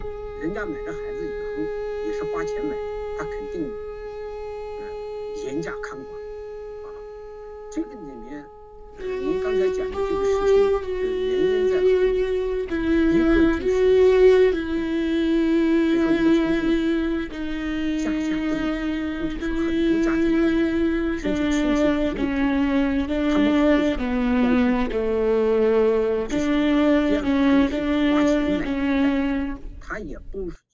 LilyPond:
\new Staff \with { instrumentName = "viola" } { \time 4/4 \tempo 4 = 65 gis'1~ | gis'1~ | gis'4.~ gis'16 fis'4 g'4 fis'16~ | fis'4.~ fis'16 e'4 fis'4 e'16~ |
e'2~ e'8. dis'4~ dis'16~ | dis'4 e'2 d'4 | cis'4 d'4 b4 a4~ | a8 d'4 cis'8 d'4 cis'4 | }